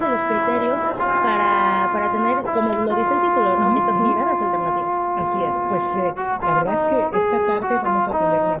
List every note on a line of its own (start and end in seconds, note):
0.00 0.96 E4
0.98 2.43 F4
2.45 2.89 E4
2.89 6.16 F4
6.16 6.40 F#4
6.41 6.65 F4
6.66 7.12 D#4
7.12 7.60 G#4
7.62 7.84 F#4
7.84 8.09 F4
8.12 8.59 D#4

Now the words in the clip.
de los criterios para, para tener, como lo dice el título, ¿no? Estas miradas alternativas. Así es, pues eh, la verdad es que esta tarde vamos a tener una